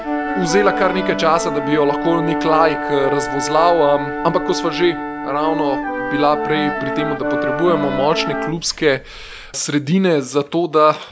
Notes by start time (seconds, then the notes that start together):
0.00 D4 A4 F#5
0.24 C#4
0.45 B3 B4
0.70 A3
0.90 G3 E5
1.32 A3 C#4 A4
1.78 D3 D4 F#5
5.40 D4 A5
5.81 B3 G4 G5
6.28 A3 A4 F#5
6.52 G3
6.73 A3 C#4 E5
6.97 G4
7.17 D3 D4 F#4 D5
7.63 G3 B4 E5
8.08 A3 C#4 A4
8.30 G4